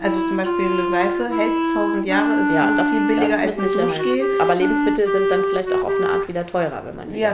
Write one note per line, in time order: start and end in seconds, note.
0.00 0.42 E4
0.42 1.25 F4
1.28 2.06 E4
2.06 3.52 D4
3.55 3.95 G4
3.95 4.16 F#4
4.18 4.57 G4
4.57 4.98 D4
5.03 5.62 G4
5.62 5.83 F#4
5.84 6.26 G4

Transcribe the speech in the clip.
Also zum Beispiel eine Seife hält 1000 Jahre, ist ja, das, viel billiger als ein Duschgel. Aber Lebensmittel sind dann vielleicht auch auf eine Art wieder teurer, wenn man die Ja,